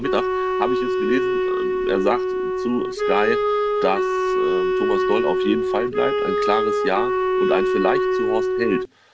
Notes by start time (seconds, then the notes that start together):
0.02 F#4
2.96 G#4
3.93 F#4
5.91 G#4
6.91 F#4